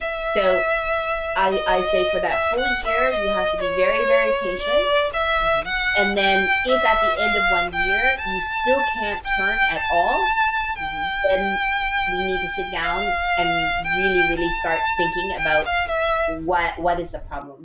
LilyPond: \new Staff \with { instrumentName = "violin" } { \time 4/4 \tempo 4 = 117 e''2. dis''4~ | dis''8 e''8 fis''8 e''8 dis''4 cis''4~ | cis''4 d''4 e''4 fis''4 | g''4 e''4 f''4 g''4 |
a''2 g''4 a''4~ | a''4 g''2.~ | g''4 f''2 g''4 | a''2 g''8 f''8 e''4 | }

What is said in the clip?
so i, I say for that full year you have to be very very patient mm-hmm. and then if at the end of one year you still can't turn at all mm-hmm. then we need to sit down and really really start thinking about what what is the problem.